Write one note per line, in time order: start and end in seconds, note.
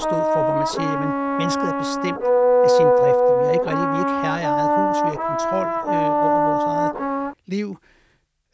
0.00 0.73 D#4
0.75 2.20 C#4
2.20 3.66 B3
3.69 4.41 C#4
4.41 5.14 D4
5.16 5.84 E4
5.84 6.94 D4
6.98 7.33 C#4